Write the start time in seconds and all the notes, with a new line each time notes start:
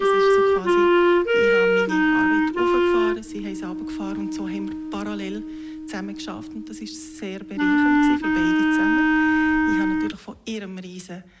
0.00 G4
0.63 F4
1.25 A#4
1.88 D#4
2.54 F4
3.16 D#4
7.56 D4
8.20 D#4